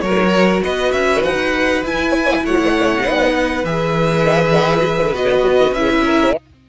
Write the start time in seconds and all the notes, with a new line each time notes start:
0.00 F#3 F#4 A#4 C#5
0.63 B3 B4 D#5
0.91 C#4 E5
1.23 D#4 F#5
1.83 E4 G#5
2.44 A3 C#5 F#5
3.02 B3 D#4 B4
3.63 E3 G#4 E5
5.12 B3 F#4 D#5
5.71 C#4 E4 E5
6.04 A#4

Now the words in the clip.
2023. Então, só pela curva cambial, já vale, por exemplo, o produtor de soja